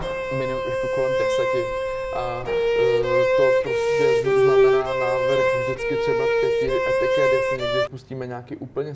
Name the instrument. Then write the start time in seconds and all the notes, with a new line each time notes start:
violin
0.01 C5
2.45 A#4
3.03 C5
3.66 A#4
4.24 G4
4.85 C5
5.77 A#4
6.67 C5
7.59 D5